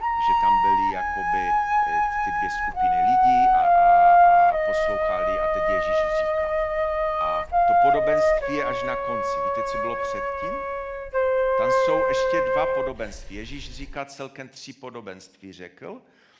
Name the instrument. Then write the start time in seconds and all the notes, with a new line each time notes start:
flute
0.00 A#5
0.90 G#5
2.73 F#5
3.62 F5
4.51 D#5
7.51 F5
7.94 D#5
8.40 C#5
11.12 C5